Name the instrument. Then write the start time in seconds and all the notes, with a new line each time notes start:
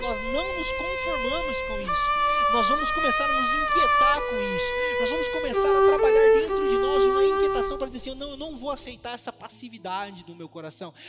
viola
0.00 C5
1.86 D5
2.78 D#5
3.69 D5
4.16 B4
5.53 G4
5.98 A4
6.48 G4